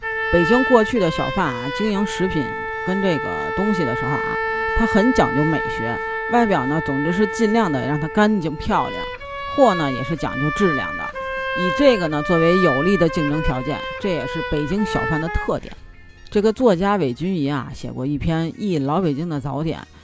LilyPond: \new Staff \with { instrumentName = "oboe" } { \time 4/4 \tempo 4 = 124 a'2 c''4 b'4 | a'1~ | a'1~ | a'1~ |
a'2 b'4 cis''4~ | cis''4 d''2 c''4~ | c''4 d''2 c''8 b'8 | c''4 b'4. a'4 gis'8 | }